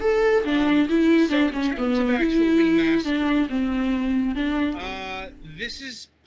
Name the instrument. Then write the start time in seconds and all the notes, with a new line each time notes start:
viola
0.00 A4
0.44 D4
0.89 E4
1.29 D4
1.52 C#4
1.77 B3
2.19 E4
3.04 D4
3.49 C4
4.35 D4